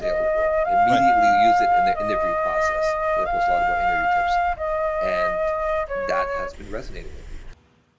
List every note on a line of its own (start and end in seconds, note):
0.00 0.64 D#5
0.64 1.95 F5
1.95 3.25 D#5
3.25 4.56 F5
4.56 5.87 D#5
5.88 6.53 C#5